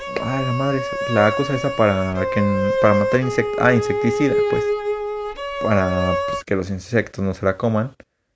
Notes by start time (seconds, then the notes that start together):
0.00 C#5
2.15 C5
3.20 G#4
5.36 C#5